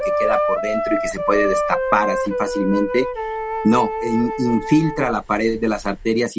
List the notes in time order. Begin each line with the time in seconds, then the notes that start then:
0.00 D5
0.56 E5
1.16 D5
1.70 C5
2.29 B4
3.15 A4